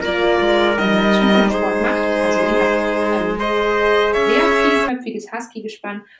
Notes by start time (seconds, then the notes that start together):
0.00 A#3 F4 A#4 D5
0.40 G#3
0.75 G3 D#4 D#5
1.50 G#3 G#4 C5
3.38 G#4 C5 D#5
4.13 C#4 C#5 E5